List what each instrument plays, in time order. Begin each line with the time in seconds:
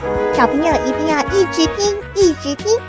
0.01 tuba G#3, trombone B3, horn D#4, trumpet G#4
0.30 tuba A#3
0.58 tuba B3, trombone D#4, horn G#4
1.16 tuba A#3, trombone C#4, horn A#4, trumpet C#5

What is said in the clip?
小朋友一定要一直听、一直听，